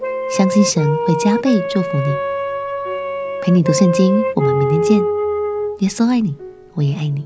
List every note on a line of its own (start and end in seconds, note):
0.00 0.72 C5
0.74 1.43 A#4
1.43 3.60 C#5
3.63 4.35 C5
4.35 5.79 G#4